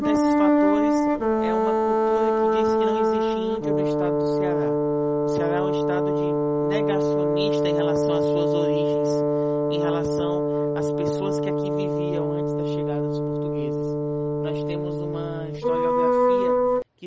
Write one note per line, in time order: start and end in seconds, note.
0.00 1.19 D4
1.19 3.59 A3
3.59 15.59 D3
15.61 16.81 B3